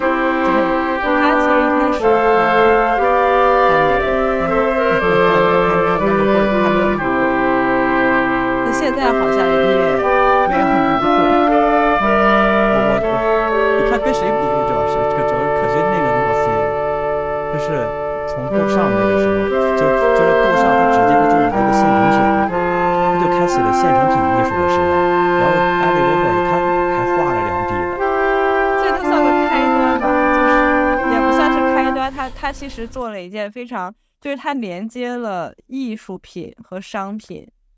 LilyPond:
<<
  \new Staff \with { instrumentName = "flute" } { \time 4/4 \tempo 4 = 60 c''4 d''4 f''2 | e''4 d''2 c''4~ | c''4 e''4 g''4 f''4 | e''4. d''2~ d''8~ |
d''2.~ d''8 e''8~ | e''8 f''4 g''4 a''4 g''8~ | g''8 a''2.~ a''8 | g''4 a''4 g''2 | }
  \new Staff \with { instrumentName = "oboe" } { \time 4/4 g'2 c''4 d''4~ | d''8 c''4. b'4 g'4~ | g'4 c''4 d''8 e''4 d''8~ | d''4 cis''4 a'2~ |
a'2~ a'8 b'4 c''8~ | c''4. ais'4 gis'8 c''4~ | c''1~ | c''4 f''4 d''4 c''4 | }
  \new Staff \with { instrumentName = "clarinet" } { \time 4/4 e'4 d'4 a'4 g'4~ | g'8 a'16 ais'16 a'4 g'8 f'8 e'4~ | e'4 g'4. e'8 f'8 a'8 | ais'4 a'8 g'8 fis'2~ |
fis'2~ fis'8 g'4.~ | g'8 c'8 d'8 e'4 f'4. | e'8 f'2.~ f'8 | g'4 f'8 e'8 d'4 e'4 | }
  \new Staff \with { instrumentName = "bassoon" } { \time 4/4 c'4 b4 a4 b4 | c'4 f4 g4 c4~ | c4 c'4 b8 cis'8 d'4 | g4 a4 d2~ |
d2~ d8 g4 c'8 | ais8 a4 g4 f4 c'8~ | c'8 f2~ f8 f'4 | e'4 d'8 c'8 b4 c'4 | }
>>